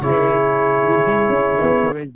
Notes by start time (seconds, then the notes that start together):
0.00 C#3 E4 G#4 C#5
1.28 C#4
1.62 B3